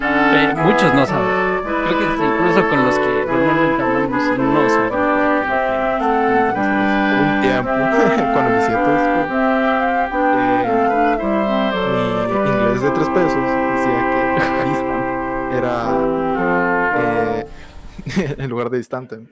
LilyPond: <<
  \new Staff \with { instrumentName = "flute" } { \time 4/4 \tempo 4 = 110 fis''4 e''4 d''2 | cis''4 b'2 a'8 b'8 | c''4 d''4 e''4 fis''4 | g''2 e''4 f''4~ |
f''4 e''4 f''8 g''4 f''8~ | f''8 e''4 d''2 c''8~ | c''1~ | c''4 g'4 a'4 ais'4 | }
  \new Staff \with { instrumentName = "oboe" } { \time 4/4 a'4 gis'4 a'4 b'4 | a'2 gis'4 a'8 gis'8 | a'4 g'2 a'4 | b'2 g'4 a'4 |
g'2.~ g'8 a'8 | b'8 c''2 b'4 g'8~ | g'1~ | g'2 f'2 | }
  \new Staff \with { instrumentName = "clarinet" } { \time 4/4 cis'4 b4 fis'4 e'4~ | e'4 fis'4 e'4. d'8 | e'4 d'4 c'2 | d'2 c'2 |
d'4 c'4. d'4 c'8 | d'8 e'8 c'8 a'4 g'4 e'8~ | e'1~ | e'4 c'2 ais4 | }
  \new Staff \with { instrumentName = "bassoon" } { \time 4/4 d4 e4 fis4 gis4 | a4 d4 e4 c'8 b8 | a4 b4 c'4 a4 | g2 c'8 ais8 a4 |
b4 c'4. b4 a8~ | a8 g4 fis4 g4 c8~ | c1~ | c4 e4 f4 d4 | }
>>